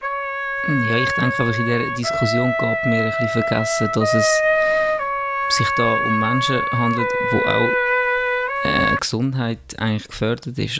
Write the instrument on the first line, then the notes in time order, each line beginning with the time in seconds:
trumpet
0.01 C#5
2.03 E5
4.00 D#5
4.99 C#5
6.98 B4
8.47 C#5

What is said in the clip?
kann. Ja, ich denke in dieser Diskussion gab mir ein bisschen vergessen, dass es sich da um Menschen handelt, die auch äh, Gesundheit eigentlich gefördert ist.